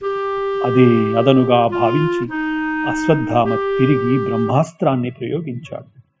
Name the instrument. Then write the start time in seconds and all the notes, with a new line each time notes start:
clarinet
0.01 G4
1.69 F4
2.27 D#4
3.42 G4